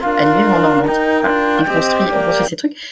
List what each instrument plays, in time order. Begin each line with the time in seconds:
0.00 cello D4, trombone F4, horn A#4, flute F5
0.86 trombone D#4, cello D#4, flute G5
1.24 cello D4, trombone F4
1.66 cello C4, trombone G4, horn D#5
2.08 cello A#3, horn D5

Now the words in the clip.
aller vivre en Normandie. Voilà, on construit on construit ces trucs,